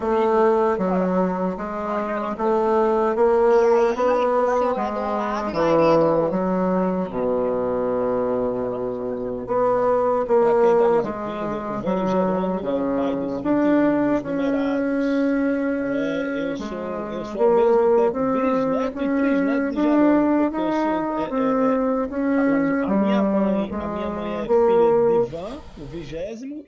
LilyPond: \new Staff \with { instrumentName = "bassoon" } { \time 4/4 \tempo 4 = 76 a4 fis4 gis4 a4 | ais4 b4 gis4 e4 | fis4 b,2. | b4 ais4 gis4 fis4 |
cis4 d'4 cis'2~ | cis'4 gis4 ais4 c'4 | cis'4 d'4 dis'4 c'4 | cis'4 g4 gis4 ais4 | }